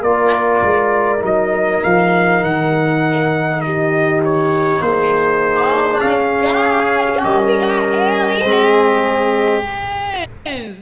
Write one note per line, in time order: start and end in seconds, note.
0.00 0.61 A#3
0.00 1.18 F4
0.00 3.60 A#4
0.00 1.23 D5
0.61 1.22 G#3
1.18 1.82 F#3
1.18 5.98 D#4
1.24 1.83 D#5
1.83 2.41 F3
1.83 2.43 F5
2.41 4.80 D#3
2.41 3.60 F#5
3.60 4.83 G4
3.60 4.21 D#5
4.24 4.82 C#5
4.80 6.00 A#3
4.80 7.23 G#4
4.80 6.00 C5
6.00 8.40 C#4
6.00 7.23 C#4
6.00 7.20 F5
7.23 8.43 G3
7.23 8.43 A#4
7.23 9.63 D#5
8.43 9.63 G#3
8.43 9.64 C4
8.43 9.63 G#4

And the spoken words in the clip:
last topic is gonna be these alien allegations and shit. Oh my god, yo, we got aliens!